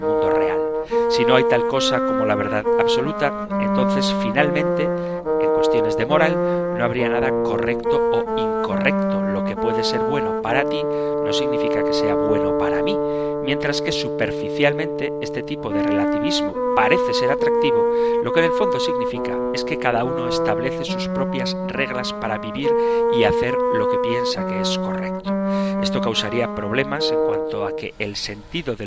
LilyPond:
\new Staff \with { instrumentName = "bassoon" } { \time 4/4 \tempo 4 = 69 dis4 ais4 c'4 ais8 gis8 | g4 f4 dis4 f4 | ais,4 ais8 a8 g4 a4 | d1~ |
d2 d'4 b4 | ais4 b4 b,4 e4 | fis4 gis4 ais4 b4 | fis4 g4 gis4 dis4 | }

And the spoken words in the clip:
mundo real. Si no hay tal cosa como la verdad absoluta, entonces finalmente en cuestiones de moral no habría nada correcto o incorrecto. Lo que puede ser bueno para ti no significa que sea bueno para mí, mientras que superficialmente este tipo de relativismo parece ser atractivo, lo que en el fondo significa es que cada uno establece sus propias reglas para vivir y hacer lo que piensa que es correcto. Esto causaría problemas en cuanto a que el sentido de